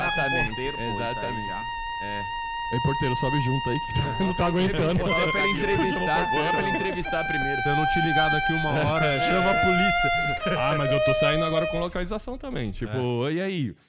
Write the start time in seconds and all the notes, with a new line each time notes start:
0.00 G#5
0.51 A#5
5.08 C6
5.57 A5
7.04 G5
8.94 F5
10.40 D#5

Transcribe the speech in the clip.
Exatamente, porteiro, pô, isso aí exatamente. já. É. Ei, porteiro, sobe junto aí que tá- não tá aguentando. Fala pra ele entrevistar. Por Fala pra ele entrevistar primeiro. Se eu não te ligar daqui uma hora, chama a polícia. Ah, mas eu tô saindo agora com localização também. Tipo, e aí?